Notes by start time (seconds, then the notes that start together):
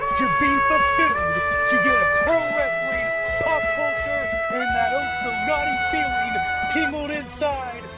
0.00 C#5
1.13 D5
2.31 E5
4.59 F#5